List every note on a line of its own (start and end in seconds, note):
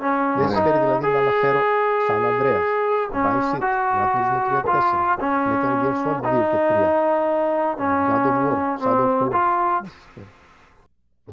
0.00 0.52 C#4
0.55 1.03 D#4
1.03 3.09 G#4
3.12 3.61 C#4
3.61 4.64 F#4
4.66 5.18 F4
5.19 6.23 C#4
6.24 7.77 D#4
7.77 8.79 C#4
8.79 9.31 C4
9.32 9.83 F4